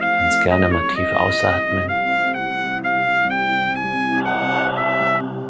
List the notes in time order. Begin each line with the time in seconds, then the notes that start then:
0.00 F5
0.50 D#5
0.71 C#5
0.94 D#5
1.88 F5
2.34 F#5
2.83 F5
3.30 G5
3.75 G#5
4.24 F#5
4.76 E5